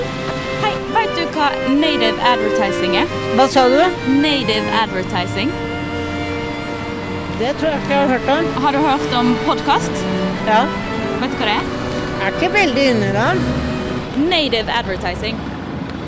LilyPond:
<<
  \new Staff \with { instrumentName = "violin" } { \time 4/4 \tempo 4 = 136 e''2 d''4 dis''4 | d''4 c''4 d''4 dis''4 | f''4 g''4 gis''4 f''4~ | f''1~ |
f''4. e''2 fis''8~ | fis''2~ fis''8 d''4 e''8~ | e''4. fis''4 d''4.~ | d''2 dis''2 | }
  \new Staff \with { instrumentName = "violin" } { \time 4/4 c''2 d''4 c''4 | b'4 c''4. b'8 c''4 | ais'2 c''4 ais'4~ | ais'1~ |
ais'2~ ais'8 a'4.~ | a'2.~ a'8 b'8~ | b'8 a'8 g'8 fis'2~ fis'8~ | fis'1 | }
  \new Staff \with { instrumentName = "viola" } { \time 4/4 g'1 | f'4 g'4 f'4 g'4 | f'4 dis'8 d'8 dis'4 d'4~ | d'1~ |
d'2~ d'8 cis'4 d'8~ | d'1~ | d'8 cis'2 b4.~ | b1 | }
  \new Staff \with { instrumentName = "cello" } { \time 4/4 c4 c'4 b4 c'4 | d'4 dis'4 d'4 c'4 | d'4 dis'4 gis4 ais4~ | ais1~ |
ais4 a8 g4 a4 d8~ | d2 e8 fis4 g8~ | g8 a4 ais4 b4.~ | b2. b,4 | }
>>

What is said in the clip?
Hei, vet du hva native advertising er? Hva sa du? Native advertising. Det tror jeg ikke jeg har hørt om. Har du hørt om podkast? Ja. Vet du hva det er? Jeg er ikke veldig inni det. Native advertising.